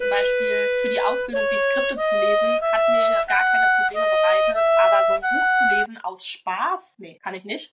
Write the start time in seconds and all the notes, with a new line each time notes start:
0.00 B4
1.32 C#5
1.96 D#5
2.61 E5
3.27 F#5
3.93 D#5
4.54 E5
5.21 F#5